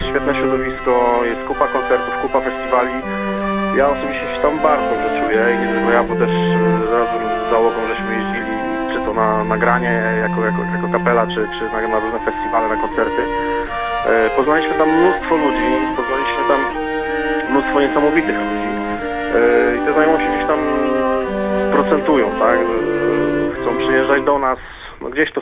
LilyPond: <<
  \new Staff \with { instrumentName = "flute" } { \time 4/4 \tempo 4 = 79 e''2 g''4 e''4 | d''4 e''4 f''4 g''4 | a''4 f''4 g''2 | a''2. gis''4 |
a''4 ais''4 f''4 g''4 | a''4 ais''4 g''2 | f''2 g''4 dis''4 | d''4 c''4 b'4 c''4 | }
  \new Staff \with { instrumentName = "viola" } { \time 4/4 g'4 c''4 d''4 c''4 | b'8 d''8 c''2 ais'4 | a'4 d''2 c''4~ | c''1~ |
c''4 ais'4 d''8 c''8 ais'4 | c''4 d''4 ais'4 c''4~ | c''4 ais'8 gis'8 g'2~ | g'4. f'4. g'4 | }
  \new Staff \with { instrumentName = "cello" } { \time 4/4 c'4 g'2.~ | g'2 c'8 d'8 e'4 | f'2. e'4 | f'1~ |
f'2 ais'8 gis'8 g'8 f'8 | dis'4 f'4 dis'2~ | dis'4 d'2 c'4 | b4 c'4 d'4 e'4 | }
  \new Staff \with { instrumentName = "cello" } { \time 4/4 c4 c'4 b4 c'4 | g4 c'8 b8 a4 g4 | f4 ais8 a8 ais8 g8 c'4 | f2. f'4 |
dis'4 d'4 ais4 dis'8 d'8 | c'4 ais4 dis'8 d'8 c'8 ais8 | gis4 ais4 b4 c'4 | g4 a4 d4 c4 | }
>>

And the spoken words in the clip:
świetne środowisko, jest kupa koncertów, kupa festiwali. Ja osobiście się tam bardzo dobrze czuję i nie tylko ja, bo też y, razem z załogą żeśmy jeździli czy to na nagranie jako, jako, jako kapela, czy, czy na, na różne festiwale, na koncerty. E, Poznaliśmy tam mnóstwo ludzi, poznaliśmy tam mnóstwo niesamowitych ludzi E, i te znajomości gdzieś tam procentują, tak, że że chcą przyjeżdżać do nas, no gdzieś to